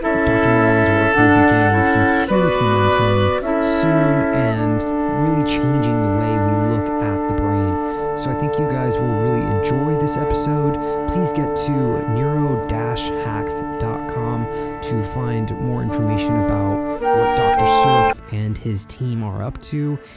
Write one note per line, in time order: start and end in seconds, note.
0.00 1.15 C#4
0.00 1.13 E4
0.00 2.27 A4
0.00 1.13 E5
1.13 1.70 D4
1.13 1.71 D4
1.13 2.26 F#5
1.70 2.27 C#4
1.70 2.27 E4
2.27 3.40 B3
2.27 3.43 F#4
2.27 3.40 B4
2.27 3.41 D5
3.40 4.54 C#4
3.40 4.53 E4
3.40 17.00 A4
3.40 4.54 E5
4.53 18.12 D4
4.53 7.94 D4
4.53 16.99 F#5
7.95 15.87 D3
15.87 16.98 D4
16.98 17.55 A#3
16.98 17.56 A#4
16.98 18.13 G5
17.55 18.12 A3
17.55 18.13 C5